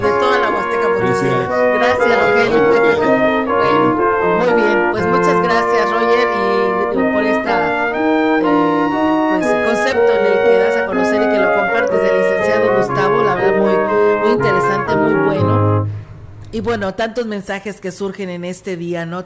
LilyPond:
<<
  \new Staff \with { instrumentName = "trumpet" } { \time 4/4 \tempo 4 = 121 cis''2. dis''4 | f''4 fis''8 f''8 dis''4 cis''4 | c''4 ais'4 c''4 d''4~ | d''2 dis''4 f''4 |
g''4 ais''2 gis''4 | fis''2 gis''8 fis''8 f''4 | dis''2 cis''4 dis''8 cis''8 | c''4 ais'8 c''16 cis''16 ais'4 gis'4 | }
  \new Staff \with { instrumentName = "horn" } { \time 4/4 gis'4 ais'2 b'4~ | b'4 ais'4. a'8 ais'4 | a'4 f'4 a'4 ais'4~ | ais'2~ ais'8 a'8 ais'4~ |
ais'2 dis''2 | cis''2 dis''4. cis''8~ | cis''4 c''4 gis'4 ais'4 | gis'2 g'4 dis'4 | }
  \new Staff \with { instrumentName = "trombone" } { \time 4/4 f'2 fis'2 | gis'4 cis'4 dis'4 f'4~ | f'8 dis'8 d'4 f'2~ | f'2 dis'4 d'4 |
dis'4 f'4 fis'4 gis'4 | ais'2 gis'4. ais'16 b'16 | ais'4 gis'8 fis'8 f'4 dis'4~ | dis'4 f'4 dis'8 cis'8 c'4 | }
  \new Staff \with { instrumentName = "tuba" } { \time 4/4 cis'4 ais4 fis4 b4 | ais8 gis8 ais4 c'4 cis'8 dis'8 | f'8 f8 ais4 f4 ais4~ | ais2 c'4 ais4 |
dis'4 d'4 dis'4 b4 | ais8 gis8 ais4 c'4 cis'4 | fis4 gis4 cis4 g4 | gis4 cis4 dis4 gis,4 | }
>>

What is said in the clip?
Y de toda la Huasteca Potosina. Gracias, Rogelio. bueno, muy bien. Pues muchas gracias, Roger, y por esta eh, pues concepto en el que das a conocer y que lo compartes del licenciado Gustavo, la verdad muy muy interesante, muy bueno. Y bueno, tantos mensajes que surgen en este día, ¿no?